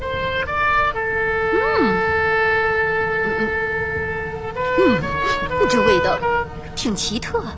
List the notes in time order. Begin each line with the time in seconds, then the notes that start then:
0.00 C5
0.46 D5
0.94 A4
4.55 B4
5.01 C#5
5.49 B4
6.21 A#4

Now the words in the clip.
嗯，嗯嗯嗯，这味道挺奇特。